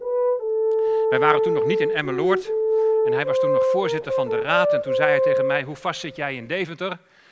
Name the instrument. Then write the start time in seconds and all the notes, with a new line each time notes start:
horn
0.00 B4
0.39 A4
2.03 F#4
2.45 A4
3.23 C5
3.81 A#4
4.07 C5
4.26 A4
4.47 D5
4.85 C5